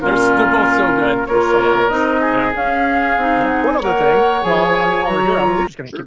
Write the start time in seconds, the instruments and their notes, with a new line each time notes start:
0.00 bassoon A#2, clarinet C#4, oboe F4, flute A#4
1.26 bassoon A#3, clarinet F4, oboe A#4, flute C#5
1.89 bassoon C4, clarinet D#4, flute D#5
2.21 oboe G#4
2.55 bassoon C#4, clarinet C#4, flute F5
3.17 bassoon C4, clarinet D#4
3.46 flute F#5
3.64 flute G#5
3.77 bassoon A#3, clarinet A#4, oboe C#5, flute F#5
4.41 bassoon F3, clarinet G#4, flute G#5
5.05 bassoon F#3, clarinet F#4, flute A#5
5.37 clarinet F4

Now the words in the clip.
They're they're both so good. They're so Yeah. close. Yeah. Yeah. Yeah. One other thing, well, I mean, while we're here, I mean, we're just gonna keep